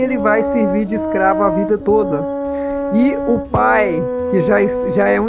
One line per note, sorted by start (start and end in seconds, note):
0.00 0.84 C#4
0.84 1.72 D#4
1.78 3.49 C#4
3.49 5.25 B3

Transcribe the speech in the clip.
ele vai servir de escravo a vida toda. E o pai, que já, já é um